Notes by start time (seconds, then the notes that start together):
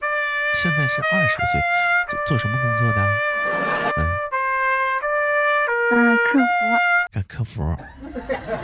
0.01 D5
1.01 D#5
1.38 F5
2.07 D5
4.31 C5
5.01 D5
5.67 A#4
6.37 F5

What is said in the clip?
现在是二十岁，做做什么工作的？嗯，做客服。干客服。